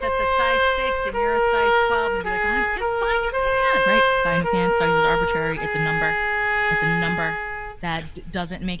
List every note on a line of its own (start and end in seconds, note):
0.00 1.11 C5
1.13 2.24 A#4
2.24 2.79 G#4
2.80 3.32 A#4
3.32 4.43 C5
4.43 5.55 A#4
5.56 7.78 G#4